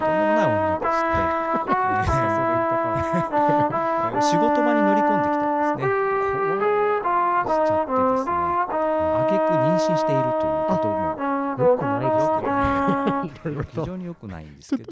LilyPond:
\new Staff \with { instrumentName = "trombone" } { \time 4/4 \tempo 4 = 145 dis'2 e'2 | fis'4 e'2. | d'4 e'4 d'2~ | d'2 g'2 |
gis'4 f'4 dis'4 c'4 | f'4 dis'2.~ | dis'2. cis'4 | b8 cis'8 dis'4 cis'2 | }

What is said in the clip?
とんでもない女でして、えさその言い方は。えー仕事場に乗り込んできたりですね、えー怖っえーしちゃってですねうん挙句妊娠しているということもよくないですね。よくないいろいろ非と常によくないんでちすけど。